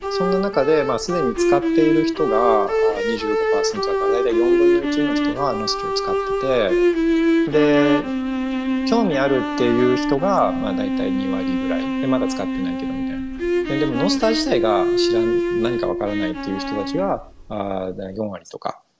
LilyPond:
\new Staff \with { instrumentName = "viola" } { \time 4/4 \tempo 4 = 112 g'4 a'4 g'8 f'8 e'4 | g'4 a'8 ais'8 a'4 g'4 | f'4 d'4 g'2~ | g'8 f'8 e'4 d'4 c'4~ |
c'4 d'2 c'4~ | c'1~ | c'4 f'8 dis'8 cis'8 dis'8 f'4~ | f'2 dis'8 cis'4. | }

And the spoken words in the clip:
そんな中で、まあ、すでに使っている人が25%だから、だいたい4分の1の人はノスターを使ってて、で、興味あるっていう人が、まあ、だいたい2割ぐらい。で、まだ使ってないけど、みたいな。でも、ノスター自体が知らん、何かわからないっていう人たちが、あ4割とか、